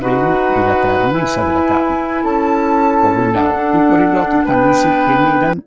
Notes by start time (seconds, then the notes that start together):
0.00 D#4 F#4 B4 F#5
1.10 E4 G#5
2.23 C#4 A4 A5
3.33 D4 F#5
4.44 B3 B4 G5